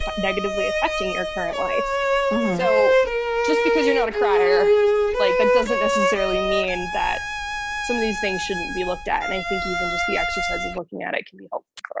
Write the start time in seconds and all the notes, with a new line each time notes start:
0.00 D#5
1.52 C#5
2.59 C5
3.05 A#4
4.12 G#4
5.14 B4
5.66 C#5
6.15 D#5
6.67 G#5
9.20 F5